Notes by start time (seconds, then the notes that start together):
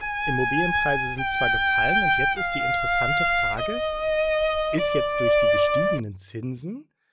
0.00 G#5
1.17 G5
2.36 F5
3.57 D#5
4.77 D5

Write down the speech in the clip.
Immobilienpreise sind zwar gefallen und jetzt ist die interessante Frage, ist jetzt durch die gestiegenen Zinsen